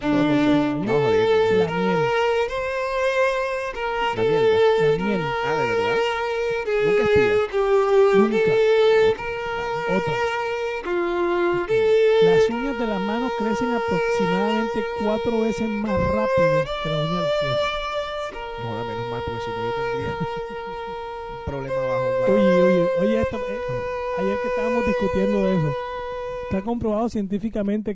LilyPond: \new Staff \with { instrumentName = "violin" } { \time 4/4 \tempo 4 = 72 d'4 a'4 ais'4 c''4~ | c''8 ais'8 a'4 ais'2 | gis'4 g'4 a'4 ais'4~ | ais'4 f'4 a'4 ais'4~ |
ais'2. c''4 | d''2 ais'2~ | ais'2 c''2 | b'1 | }